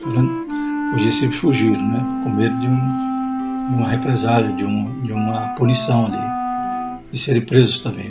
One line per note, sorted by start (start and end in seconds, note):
0.00 0.46 E4
0.46 1.39 D4
1.39 5.11 C4
5.11 5.58 B3
5.61 6.07 A3
6.07 7.01 B3